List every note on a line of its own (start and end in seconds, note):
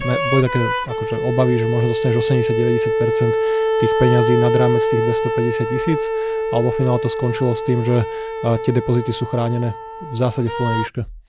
0.00 0.43 C#5
0.44 0.87 B4
0.88 10.45 A4
10.45 10.87 A#4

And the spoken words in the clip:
boli také akože obavy, že možno dostaneš 80-90% tých peňazí nad rámec tých 250 tisíc, alebo finále to skončilo s tým, že tie depozity sú chránené v zásade v plnej výške.